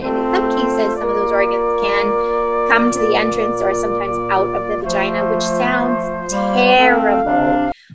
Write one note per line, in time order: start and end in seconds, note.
0.00 0.99 A3
0.00 0.95 C4
0.00 7.72 F4
0.00 0.95 C5
0.95 4.81 A#3
0.95 2.89 A#3
0.95 4.82 D5
2.89 4.83 A#2
4.81 6.30 F3
4.81 6.26 A3
4.81 6.78 C5
6.30 6.76 G3
6.30 6.76 A#3
6.76 7.24 A3
6.76 7.23 C4
6.76 7.72 F5
7.23 7.72 C3
7.23 7.72 D4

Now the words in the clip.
And in some cases, some of those organs can come to the entrance or sometimes out of the vagina, which sounds terrible.